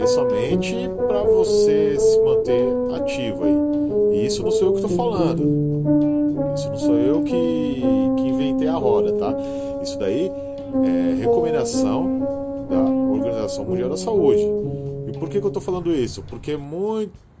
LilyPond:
\new Staff \with { instrumentName = "tuba" } { \time 4/4 \tempo 4 = 123 b4 fis4 b8 a8 gis4 | a4 b4 cis'4 d'4 | gis4 a8 g8 f8 e8 d4 | d'4 cis'4 d'4 b4 |
c'2 gis4 cis'4~ | cis'2 c'4 ais4 | c'4 cis'4 c'4 cis'4 | fis4 gis4 cis2 | }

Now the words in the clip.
é somente para você se manter ativo aí. E isso não sou eu que estou falando. Isso não sou eu que, que inventei a roda, tá? Isso daí é, recomendação da Organização Mundial da Saúde. E por que, que eu estou falando isso? Porque muito